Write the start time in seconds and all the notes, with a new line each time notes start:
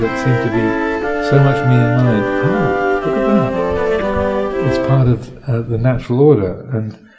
0.00 C4 E4 C5 G5
0.23 A#4
0.49 C#4 A4 A5
1.00 D4 F5
1.99 B3 G4 G5
2.51 F5
3.01 C4 E5
3.51 F3 A4 D5
3.76 B3
3.87 A3
3.99 G3 B3 G4
4.51 C3 E4 C5